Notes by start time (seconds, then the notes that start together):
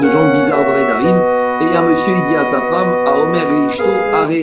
0.00 A#3 C#4 C#5 F#5
0.51 F#4 E5
1.01 B3 B4 D#5
3.77 A#3 G#4 F5
4.05 G#3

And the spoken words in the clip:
de gens bizarres dans les Darim. Et il y a un monsieur, il dit à sa femme, Aomer et Ishto, Are